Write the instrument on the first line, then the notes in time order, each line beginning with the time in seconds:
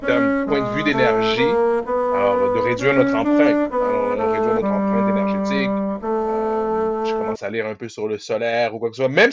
bassoon
0.02 C#4
0.46 G#3
0.91 A3
1.36 A#3
1.85 B3
2.78 C#4
3.23 D4
3.70 B3
4.17 A3
4.60 G3
6.01 A3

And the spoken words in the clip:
termes point de vue d'énergie, alors de réduire notre empreinte, alors euh, réduire notre empreinte énergétique. Euh, je commence à lire un peu sur le solaire ou quoi que ce soit, même